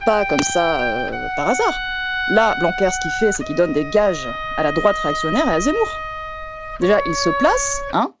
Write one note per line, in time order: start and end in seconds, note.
0.00 1.11 G5
1.11 3.38 F#5
3.40 6.79 D#5
6.80 7.93 C#5